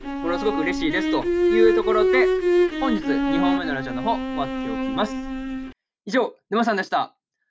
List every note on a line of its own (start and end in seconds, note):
0.03 0.89 C#4
0.89 1.19 D#4
1.23 1.82 F4
1.82 2.39 F#4
2.39 2.69 F4
2.70 3.00 D#4
3.02 3.60 C#4
3.60 5.70 C4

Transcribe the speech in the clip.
ものすごく嬉しいですというところで、本日2本目のラジオの方終わっておきます。以上、沼さんでした。